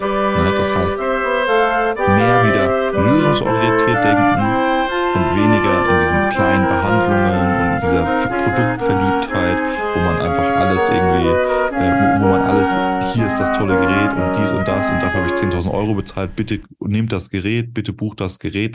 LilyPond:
<<
  \new Staff \with { instrumentName = "flute" } { \time 4/4 \tempo 4 = 123 d''2 e''4 f''4 | g''8 f''8 e''4 d''4 c''4 | f''4 g''4 a''2 | g''2 f''2~ |
f''2 fis''4 gis''4~ | gis''4 f''4 fis''4 dis''4 | f''4 fis''2 dis''4 | cis''4 dis''2 cis''4 | }
  \new Staff \with { instrumentName = "oboe" } { \time 4/4 b'2 c''2 | d''4. c''8 b'4 a'4~ | a'8 d''8 c''2 d''4~ | d''4 c''8 ais'4 g'8 a'4 |
ais'4 gis'4 ais'4 gis'4 | c''4 cis''2 b'8 ais'8 | gis'4 ais'2 gis'8 fis'8 | f'4 ais'4 gis'2 | }
  \new Staff \with { instrumentName = "clarinet" } { \time 4/4 g'2. a'4 | g'2~ g'8 f'8 e'4 | d'4 e'4 f'2~ | f'4 e'4 f'4 c'4 |
cis'8 dis'8 f'8 dis'8 cis'4 dis'4 | gis'2~ gis'8 fis'4. | cis'2. c'4 | cis'2 c'4 f'4 | }
  \new Staff \with { instrumentName = "bassoon" } { \time 4/4 g2 c'8 b8 a4 | b4 c'4 g4 a4 | d'4 c'4 f'8 e'8 d'8 c'8 | ais8 g8 c'4 f2 |
ais8 c'8 cis'8 c'8 ais4 c'4 | gis4 cis'4 ais4 b4 | cis'4 ais4 fis4 gis4 | ais8 gis8 fis4 gis4 cis4 | }
>>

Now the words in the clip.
Ne? Das heißt, mehr wieder lösungsorientiert denken und weniger in diesen kleinen Behandlungen und dieser Produktverliebtheit, wo man einfach alles irgendwie, äh, wo, wo man alles, hier ist das tolle Gerät und dies und das und dafür habe ich 10.000 Euro bezahlt, bitte nehmt das Gerät, bitte bucht das Gerät.